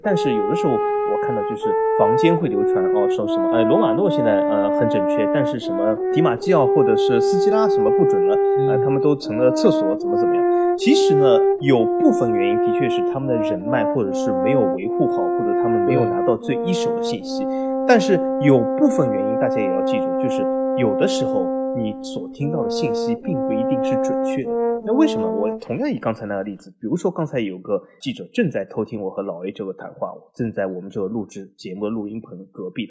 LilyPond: \new Staff \with { instrumentName = "horn" } { \time 4/4 \tempo 4 = 75 gis'2 a'4 fis'4 | e'4 d'2 e'8 fis'8 | g'2.~ g'8 dis'8~ | dis'8 f'4 g'4 f'4.~ |
f'8 dis'8 d'8 c'4 f'4.~ | f'8 ais4 c'2~ c'8~ | c'1 | ais4 c'4. ais8 a4 | }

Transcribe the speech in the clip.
但是有的时候，我看到就是坊间会流传哦，说什么哎，罗马诺现在呃很准确，但是什么迪马基奥或者是斯基拉什么不准了啊，他们都成了厕所，怎么怎么样？其实呢，有部分原因的确是他们的人脉或者是没有维护好，或者他们没有拿到最一手的信息。但是有部分原因，大家也要记住，就是有的时候。你所听到的信息并不一定是准确的。那为什么？我同样以刚才那个例子，比如说刚才有个记者正在偷听我和老 A 这个谈话，我正在我们这个录制节目的录音棚隔壁。